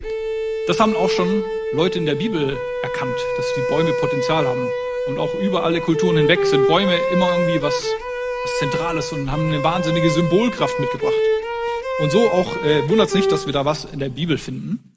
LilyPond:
\new Staff \with { instrumentName = "violin" } { \time 4/4 \tempo 4 = 142 a'1~ | a'2 b'2~ | b'1~ | b'2 a'4 g'4 |
c''2 b'8 a'8 b'4~ | b'2 c''2~ | c''4 b'4 a'4 ais'4 | c''4. ais'4 a'8 g'4 | }